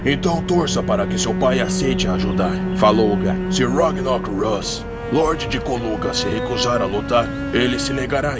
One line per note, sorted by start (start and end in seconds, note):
0.00 4.61 F#3
4.61 5.76 A#3
5.77 6.92 B3
6.92 8.08 C#4